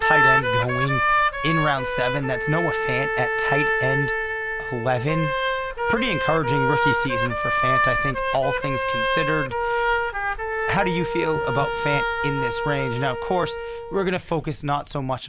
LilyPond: \new Staff \with { instrumentName = "oboe" } { \time 4/4 \tempo 4 = 136 a'4 b'8 cis''8 d''4 cis''4 | b'4 a'2.~ | a'2.~ a'8 c''8~ | c''4 ais'8 c''4 ais'4. |
c''8 d''2 c''8 b'8 c''8~ | c''4. ais'4. g'8 a'8~ | a'8 ais'2.~ ais'8~ | ais'1 | }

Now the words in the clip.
tight end going in round seven. That's Noah Fant at tight end 11. Pretty encouraging rookie season for Fant, I think, all things considered. How do you feel about Fant in this range? Now, of course, we're going to focus not so much